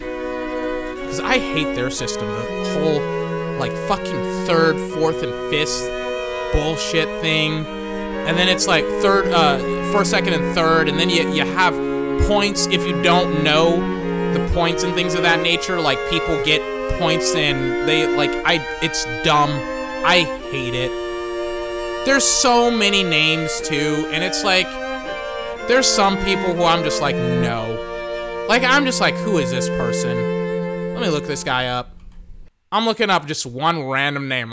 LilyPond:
<<
  \new Staff \with { instrumentName = "violin" } { \time 4/4 \tempo 4 = 61 b'4 cis''4 dis''4 cis''4~ | cis''4 dis''2.~ | dis''16 cis''8 b'4 cis''8 b'8 ais'4 gis'16~ | gis'8. cis''4 ais'4 dis''4 f''16~ |
f''8. dis''4 f''4 g''4 a''16~ | a''8. ais''2~ ais''16 f''4 | g''2 f''4 dis''4 | d''4 c''2. | }
  \new Staff \with { instrumentName = "violin" } { \time 4/4 fis'2 b'2 | ais'4 b'2~ b'8. ais'16~ | ais'8. gis'2 fis'4 f'16~ | f'8. gis'4 fis'8 gis'8 ais'8 c''8 cis''16~ |
cis''8. c''4 ais'2 c''16~ | c''8. d''2.~ d''16 | dis''4. d''8 c''8 ais'8 c''8 a'8 | ais'2 a'2 | }
  \new Staff \with { instrumentName = "viola" } { \time 4/4 dis'4 cis'4 gis'2 | fis'2~ fis'8. gis'4 dis'16~ | dis'4.~ dis'16 cis'2~ cis'16~ | cis'2~ cis'8. fis'4 gis'16~ |
gis'4~ gis'16 fis'8 f'4 dis'4~ dis'16~ | dis'8. f'2 ais'4~ ais'16~ | ais'4 c''4 f'2~ | f'1 | }
  \new Staff \with { instrumentName = "cello" } { \time 4/4 b4 ais4 gis8 fis8 e4 | fis4 b,4 b16 ais8 gis4 g16~ | g8. gis8 fis8 f4 fis4 cis16~ | cis8. f4 fis8 f8 dis4 ais16~ |
ais8. c'4 d'4 dis'4 c'16~ | c'8. ais2.~ ais16 | dis'8 d'8 c'8 ais8 a8 g8 a8 f8 | ais4 f2. | }
>>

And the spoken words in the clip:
Cause I hate their system. The whole like fucking third, fourth, and fifth bullshit thing. And then it's like third, uh, first, second, and third, and then you you have points if you don't know the points and things of that nature. Like people get points and they like I. It's dumb. I hate it. There's so many names too, and it's like there's some people who I'm just like no, like I'm just like who is this person? Let me look this guy up. I'm looking up just one random name.